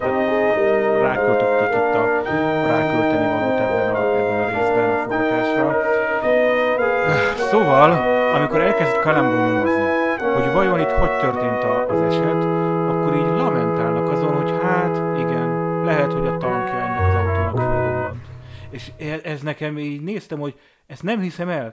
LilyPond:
<<
  \new Staff \with { instrumentName = "trumpet" } { \time 4/4 \tempo 4 = 106 dis''2 f''2 | g''2. f''4~ | f''4 g''4 ais'4 dis''4 | f''4 fis''4 dis''4 e''4 |
fis''4 gis''4 fis''4 e''4 | dis''4 e''2.~ | e''1~ | e''4 cis''2 b'4 | }
  \new Staff \with { instrumentName = "horn" } { \time 4/4 g'8 gis'8 ais'4 c''4 ais'4~ | ais'2 c''2 | ais'2. b'4~ | b'4 cis''4 b'4 ais'4 |
b'2 cis''2 | b'1~ | b'1~ | b'2 ais'4 fis'4 | }
  \new Staff \with { instrumentName = "trombone" } { \time 4/4 dis'2. d'4 | dis'1 | d'4 dis'2. | gis'4 fis'2 e'4 |
fis'4 e'4 cis'4 fis'4~ | fis'4 gis'2.~ | gis'1~ | gis'4 fis'4. e'8 dis'4 | }
  \new Staff \with { instrumentName = "tuba" } { \time 4/4 c'4 g4 gis4 ais4 | dis4 dis'8 d'8 c'8 ais8 gis4 | ais4 dis'4 cis'4 b4 | ais8 gis8 ais4 b4 cis'4 |
dis'4 e'4 ais2 | b4 e2.~ | e1~ | e4 fis4 fis,4 b,4 | }
>>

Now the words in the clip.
tehát ráköltötték itt a, a rákölteni valót ebben a, ebben a részben a forgatásra. Szóval, amikor elkezd Kalambó nyomozni, hogy vajon itt hogy történt a, az eset, akkor így lamentálnak azon, hogy hát igen, lehet, hogy a tankja ennek az autónak fölrobbant. És e- ez nekem így néztem, hogy ezt nem hiszem el.